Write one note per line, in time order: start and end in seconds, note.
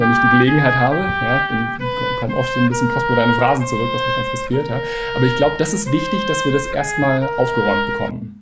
0.00 0.45 G4
0.45 0.90 G#4
0.90 1.79 G4
1.79 2.24 B4
2.28 2.70 C5
2.70 3.59 A#4
3.59 4.50 C5
4.51 5.85 A#4
5.85 6.75 C5
6.77 7.20 G#4
7.20 8.10 A#4